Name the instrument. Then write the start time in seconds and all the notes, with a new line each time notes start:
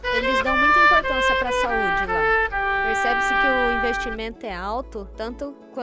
oboe
0.03 B4
0.22 C5
0.45 D5
1.03 C5
1.46 B4
1.68 G4
2.07 A4
2.51 G4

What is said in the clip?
Eles dão muita importância para a saúde lá. Percebe-se que o investimento é alto, tanto